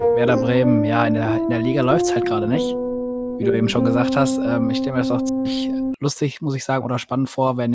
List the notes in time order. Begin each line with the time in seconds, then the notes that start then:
0.00 A#3
0.33 C4
0.61 D4
1.25 E4
1.89 F4
2.51 B3
3.41 G3
3.75 C4